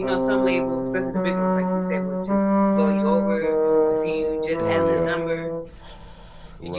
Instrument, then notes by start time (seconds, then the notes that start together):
bassoon
0.00 C3
1.13 F#3
2.26 G3
3.39 D#3
4.50 E3